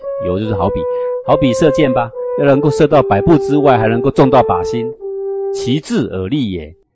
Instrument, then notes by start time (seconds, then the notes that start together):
horn
0.00 C#5
0.43 B4
1.24 C5
2.12 B4
2.50 A4
2.91 G4
4.13 A4
4.99 G4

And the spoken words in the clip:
有就是好比，好比射箭吧，要能够射到百步之外，还能够中到靶心，其智而立也。